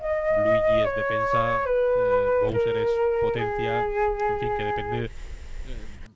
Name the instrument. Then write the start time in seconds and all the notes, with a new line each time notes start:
flute
0.00 D#5
0.84 C#5
1.65 B4
2.52 A#4
3.36 G#4